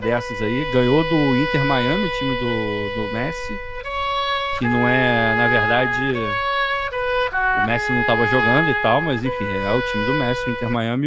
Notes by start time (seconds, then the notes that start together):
0.01 B4
3.84 C#5
4.62 G#4
6.14 C#5
6.91 B4
7.31 F#4
7.67 G#4
9.24 B4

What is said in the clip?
dessas aí. Ganhou do Inter Miami, time do, do Messi. Que não é, na verdade, o Messi não estava jogando e tal, mas enfim, é o time do Messi, o Inter Miami